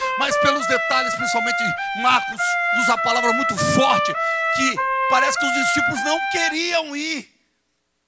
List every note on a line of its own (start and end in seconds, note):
0.00 0.28 C5
0.30 0.59 D5
0.59 1.18 E5
1.18 1.77 F5
1.77 2.36 G5
2.37 2.96 F5
2.96 3.55 E5
3.56 4.14 D5
4.14 4.73 E5
4.76 5.35 C5
5.35 5.94 F5
5.95 6.54 G5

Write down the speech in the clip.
Mas pelos detalhes, principalmente Marcos usa a palavra muito forte, que parece que os discípulos não queriam ir.